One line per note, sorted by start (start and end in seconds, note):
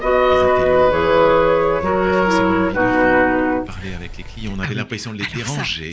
0.00 0.92 B3
0.00 0.90 F#4
0.00 0.45 D#5
0.00 0.91 D#5
0.45 1.82 B4
0.90 1.81 E3
0.90 1.81 G#4
0.90 2.72 C#5
1.81 2.72 F#3
1.81 2.26 F#4
1.81 2.74 A#4
2.26 2.71 E4
2.72 3.64 B2
2.72 3.65 D#4
2.72 3.65 F#4
2.72 3.63 B4